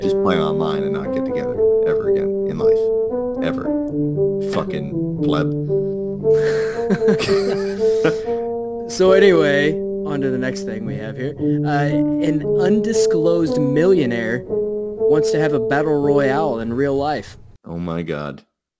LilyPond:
\new Staff \with { instrumentName = "tuba" } { \time 4/4 \tempo 4 = 116 g2 c'8 b8 a4 | g4 a4 b8 c'8 d'8 d8 | g4 fis8 e8 d4 g4 | a4 ais8 a8 g4 a4 |
ais4. a8 g2~ | g4 cis4 d4 d'4 | gis4 a4 b4 fis4 | gis4 a2 gis4 | }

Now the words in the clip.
just play online and not get together ever again in life, ever. Fucking pleb. so anyway, on to the next thing we have here. Uh, an undisclosed millionaire wants to have a battle royale in real life. Oh my god,